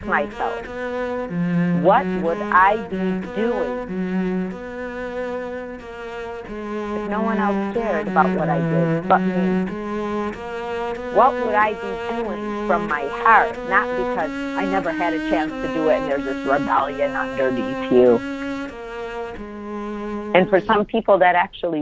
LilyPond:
\new Staff \with { instrumentName = "cello" } { \time 4/4 \tempo 4 = 93 gis8 ais8 b4 f4 fis8 gis8 | ais8 fis8 b4 fis4 b4~ | b4 ais4 gis4 g4 | gis8 fis8 e4 fis4 gis4 |
ais4 b4 ais4 gis4 | ais4 b4 cis'4 dis'4 | c'4 cis'4 c'2 | cis'4 ais4 gis2 | }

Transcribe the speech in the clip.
myself, what would I be doing if no one else cared about what I did but me? What would I be doing from my heart? Not because I never had a chance to do it and there's this rebellion underneath you. And for some people, that actually